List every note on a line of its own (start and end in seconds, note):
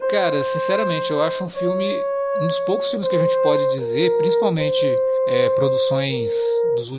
0.00 1.51 C5
1.53 3.02 C#5
3.02 3.78 C5
3.78 4.54 A#4
4.56 6.08 C5
6.09 6.85 A#4